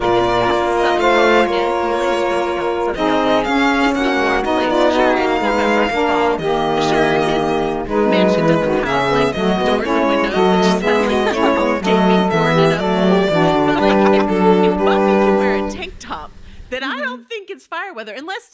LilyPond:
<<
  \new Staff \with { instrumentName = "violin" } { \time 4/4 \tempo 4 = 122 d''4. dis''8 f''4 cis''4~ | cis''2 dis''4 f''4 | fis''4 dis''8 d''8 dis''8 f''4.~ | f''4 dis''2. |
b'2 e''4 dis''4 | cis''4 dis''4 e''8 dis''8 cis''4 | dis''4 e''4 d''2 | b'4 a'4 b'2 | }
  \new Staff \with { instrumentName = "saxophone" } { \time 4/4 ais'2 c''4 ais'4~ | ais'2 gis'2 | fis'4. f'8 fis'4 b'4 | ais'4 g'2. |
dis'4 e'8 fis'8 gis'4 fis'4 | e'4 a'4 gis'8 fis'8 e'4 | a'4. g'8 a'8 g'8 fis'4 | g'4 a'4 g'2 | }
  \new Staff \with { instrumentName = "saxophone" } { \time 4/4 f'1~ | f'2 dis'4 cis'4~ | cis'4 dis'2. | d'4 ais2. |
gis2 cis'8 b8 a8 b8 | cis'4 fis'8 a8 b4 cis'8 b8 | a4 b4 a4 d'4~ | d'1 | }
  \new Staff \with { instrumentName = "cello" } { \time 4/4 ais,4 ais4 a4 ais4~ | ais2 c'4 cis'4 | ais4 b4. ais8 gis4 | ais4 dis2. |
gis8 fis8 e8 dis8 cis4 fis8 gis8 | a8 gis8 fis4 gis4 a8 gis8 | fis4 e4 fis4 e8 d8 | g4 fis4 g2 | }
>>